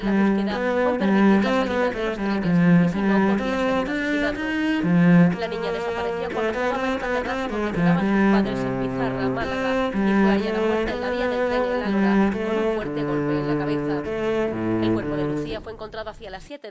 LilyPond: \new Staff \with { instrumentName = "cello" } { \time 4/4 \tempo 4 = 124 g4 b4 g4 c'8 b8 | a8 g8 f4 g4 c'4 | d'4 dis'4 f4 ais4~ | ais4 a8 b8 c'8 b8 c'8 gis8 |
f8 g4 c2 c'8~ | c'8 g4 a4 b4.~ | b8 g4 a4 d4.~ | d4 a4 a,4 d4 | }